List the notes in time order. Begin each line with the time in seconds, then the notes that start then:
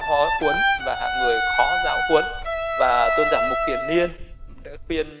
0.00 A5
0.41 G5
0.79 F#5
2.44 E5